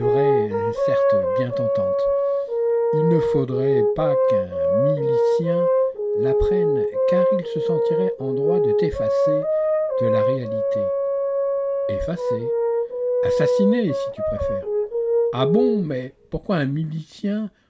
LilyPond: \new Staff \with { instrumentName = "horn" } { \time 4/4 \tempo 4 = 121 gis'4 ais'8 cis''4 c''8 cis''4~ | cis''4 ais'2 gis'4 | c''4 cis''4 ais'4 c''4 | gis'2 c''4 ais'4~ |
ais'8 gis'4. cis''4 dis''4 | c''4 cis''2.~ | cis''8 b'8 ais'4 b'2 | cis''8 dis''8 cis''8 gis'8 ais'4 gis'4 | }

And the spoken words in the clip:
vraie, certes bien tentante. Il ne faudrait pas qu'un milicien l'apprenne, car il se sentirait en droit de t'effacer de la réalité. Effacer Assassiner, si tu préfères. Ah bon, mais pourquoi un milicien